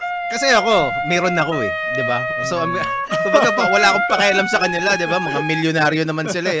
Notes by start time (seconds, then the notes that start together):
0.00 F5
1.50 D#5
2.55 C#5
3.09 D#5
3.60 F5
4.08 F#5
4.60 G#5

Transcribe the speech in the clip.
kasi ako, meron ako eh, 'di ba? So, Mm. um, kumbaga pa, wala akong pakialam sa kanila, 'di ba? Mga milyonaryo naman sila eh.